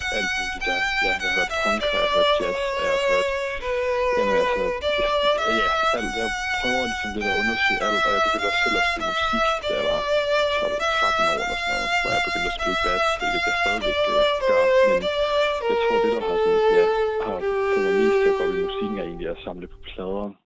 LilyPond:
\new Staff \with { instrumentName = "violin" } { \time 4/4 \tempo 4 = 100 fis''4 g''4 fis''8 e''8 d''4 | cis''2 b'2 | d''4 e''4 fis''2 | g''4 e''4 f''4 e''4 |
d''2 e''4 f''4~ | f''4 e''4 f''4 d''4 | c''4 d''4 ais'4 a'4~ | a'4 g'2. | }